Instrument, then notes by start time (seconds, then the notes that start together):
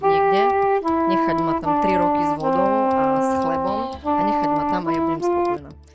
saxophone
0.01 G4
0.80 E4
1.61 D4
2.38 C4
4.02 D4
4.81 E4
5.17 F4